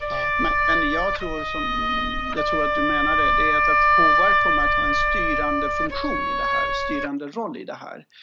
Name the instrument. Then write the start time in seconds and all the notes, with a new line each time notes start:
oboe
0.00 D5
1.19 D#5
2.36 D5
5.90 C#5